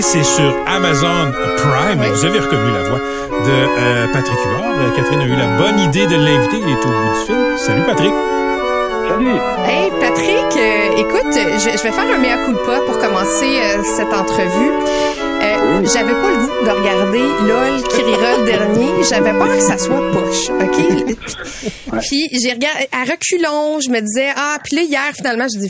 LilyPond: <<
  \new Staff \with { instrumentName = "violin" } { \time 4/4 \tempo 4 = 91 cis''4 f''4 fis''4 f''4~ | f''4 fis''8 gis''8 a''4 gis''4 | fis''4 gis''4 a''4 g''4 | fis''2 e''8 d''8 cis''8 d''8 |
cis''4 fis''4 e''4 d''4~ | d''4 cis''4. d''8 e''4 | fis''4 d''4 e''4 d''4~ | d''8 cis''8 b'4 cis''4 b'4 | }
  \new Staff \with { instrumentName = "flute" } { \time 4/4 gis'4 cis''4 dis''4 cis''4~ | cis''4 b'4 cis''4. b'8 | a'4 b'4 cis''4 b'4 | a'4 d''8 cis''8 b'8 a'8 gis'4 |
a'2. b'4~ | b'4 a'2 gis'4 | cis''4 b'2. | ais'4 b'4. ais'8 fis'4 | }
  \new Staff \with { instrumentName = "clarinet" } { \time 4/4 f'4 gis'4 a'4 gis'4~ | gis'4 fis'2 f'4 | cis'4 d'4 e'4 d'8 e'8 | fis'2 b4 e'4~ |
e'4 d'4 e'4 fis'4 | e'2 fis'4 e'8 d'8 | cis'4 fis'4 g'4 fis'4~ | fis'8 e'8 d'4 e'4 d'4 | }
  \new Staff \with { instrumentName = "bassoon" } { \time 4/4 cis4 cis'4 c'4 cis'4~ | cis'4 d'4 cis'8 b8 cis'4 | fis4 b4 a4 b8 cis'8 | d'8 cis'8 b8 a8 gis8 fis8 e4 |
a4 d'4 cis'4 b8 a8 | gis4 a4 d'4 cis'8 b8 | ais4 b4 e4 b4 | fis4 g4 fis4 b,4 | }
>>